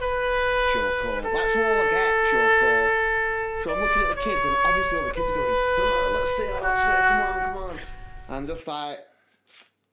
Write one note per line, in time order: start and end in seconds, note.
0.00 1.22 B4
1.23 3.67 A4
3.67 4.15 D5
4.15 5.13 C#5
5.15 6.62 B4
6.62 7.59 F#4